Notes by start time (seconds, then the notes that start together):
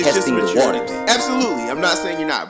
0.00 A#3 D4 F4 A#4
0.29 A3 C4
0.56 A#3 D4 A#4 F5
0.85 C4 D#4
1.17 D4 F4
1.45 A#3 D4
1.74 D#4 G5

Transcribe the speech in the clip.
just a testing the maturity waters. thing. Absolutely, I'm not saying you're not,